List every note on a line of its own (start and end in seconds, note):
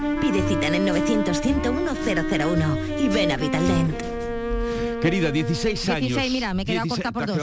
0.00 1.93 D4
1.93 2.88 D#4
2.88 3.36 D4
3.38 3.87 C4
3.91 5.84 A#3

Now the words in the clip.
Pide cita en el 900 101 001 y ven a Vitaldent. Querida, 16 años. 16, mira, me queda corta por dos.